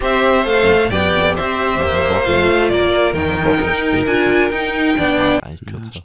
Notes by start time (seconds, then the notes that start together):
0.00 C4 G4 C5 E5
0.44 A3 A4 F5
0.89 B3 G4 D5 G5
1.35 C4 C5 E5
1.82 A#3
2.24 A3 F4 F5
2.69 A#3 A#4 D5
3.13 D#3 D#4 G5
3.61 D#4
4.06 D4 F4 G#5
4.50 D#4 G5
4.97 B3 D4 D5